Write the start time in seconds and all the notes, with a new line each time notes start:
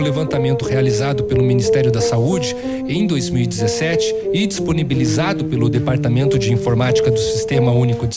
0.00 C4
0.33 A#3
0.64 G#3
1.31 G3
1.63 A3
1.97 A#3
2.29 B3
2.62 C4
2.93 F3
3.58 A#3
3.90 A3
4.22 G3
4.56 F3
4.91 D#3
5.53 D3
6.21 G3
6.87 A3
7.51 A#3